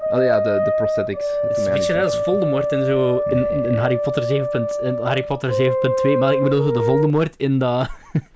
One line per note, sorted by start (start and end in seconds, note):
0.00 1.09 D#5
1.13 5.47 D5
5.47 6.56 C5
6.56 7.10 A#4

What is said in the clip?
Oh ja, de, de prosthetics. Het is een beetje iets net als. Voldemort in, zo, in, Nee. in Harry Potter 7. punt- in Harry Potter 7.2, maar ik bedoel zo de Voldemort in dat